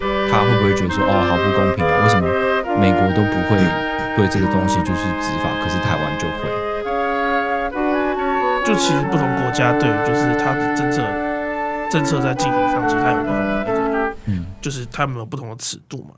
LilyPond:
<<
  \new Staff \with { instrumentName = "flute" } { \time 4/4 \tempo 4 = 136 d''2 c''8 d''8 dis''4 | f''4 dis''4 f''4 g''4~ | g''2 ais''4 gis''4~ | gis''2~ gis''8 dis''4 f''8~ |
f''4. fis''8 gis''8 a''4 gis''8~ | gis''8 fis''2.~ fis''8~ | fis''2 a''4. fis''8 | g''4 fis''4 e''2 | }
  \new Staff \with { instrumentName = "oboe" } { \time 4/4 b'2 c''2 | d''4 c''4 ais'2~ | ais'2. c''4~ | c''2.~ c''8 cis''8~ |
cis''4. b'4 cis''4. | b'8 a'2.~ a'8~ | a'1 | b'4 fis'4 b'4 a'8 g'8 | }
  \new Staff \with { instrumentName = "clarinet" } { \time 4/4 g'2 dis'8 f'8 g'4 | gis'4 g'4 f'4 dis'4~ | dis'1~ | dis'2~ dis'8 gis'4.~ |
gis'4. fis'2 f'8~ | f'8 cis'4 d'2~ d'8~ | d'2. e'4 | d'2. cis'4 | }
  \new Staff \with { instrumentName = "bassoon" } { \time 4/4 g2 c'2 | b4 c'4 d'4 dis'4~ | dis'2 g4 gis4~ | gis2.~ gis8 cis'8~ |
cis'4. d'4 cis'8 b8 cis'8~ | cis'8 fis4 d2~ d8~ | d4 d'2 cis'4 | b4 a4 g4 a4 | }
>>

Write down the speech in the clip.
他会不会觉得说，哦，好不公平啊？为什么美国都不会对这个东西就是执法，可是台湾就会？就其实不同国家对于就是它的政策政策在进行上，其实它有不同的那个嗯就是他们有不同的尺度嘛。